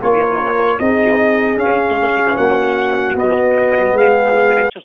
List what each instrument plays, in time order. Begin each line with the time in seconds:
0.00 tuba A#3, trombone F4, horn A#4, trumpet C#5
0.79 tuba C4, trombone D#4, horn G#4, trumpet D#5
1.55 tuba C#4, trombone C#4, trumpet F5
2.36 tuba A#3, horn F#4, trumpet F#5
3.14 tuba B3, trombone B3, trumpet D#5
3.92 tuba G#3, horn G#4, trumpet F5